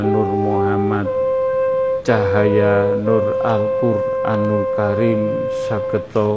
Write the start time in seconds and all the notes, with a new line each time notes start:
0.00 G4
1.03 C5
2.05 B4
3.03 C5